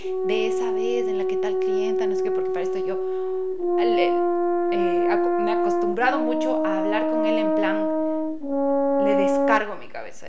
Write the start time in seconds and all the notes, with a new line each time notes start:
0.00 F#4
3.58 F4
6.00 D#4
8.41 C#4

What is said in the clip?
de esa vez en la que tal clienta? No sé qué, porque para esto yo le- eh, me he acostumbrado mucho a hablar con él en plan, le descargo mi cabeza.